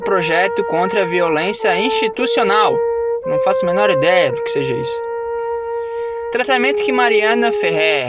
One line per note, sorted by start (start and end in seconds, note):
0.00 1.59 A#4
1.59 2.13 A4
2.17 3.22 A#4
3.22 4.28 C5
4.28 6.42 A#4
6.43 8.01 G#4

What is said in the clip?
projeto contra a violência institucional. Não faço a menor ideia do que seja isso. Tratamento que Mariana Ferrer